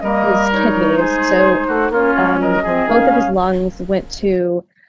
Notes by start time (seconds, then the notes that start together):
0.00 G3 A#3 A#4 D#5
0.52 D#4 C#5
0.96 G#3 G#4 C5
1.67 A3 F#4
1.90 A#3 C#4 F4 C#5
2.17 G#3
2.40 F#3 A#4 D#5
2.63 F3 C4 G#4
2.86 D#3 C#4 F5
3.10 C#3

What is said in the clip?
his kidneys so um, both of his lungs went to